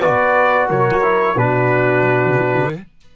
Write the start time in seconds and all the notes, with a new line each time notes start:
0.00 B3 F#4 B4 D5
0.67 F#3 A#4 C#5
1.02 E4
1.36 B2 D4 F#4 B4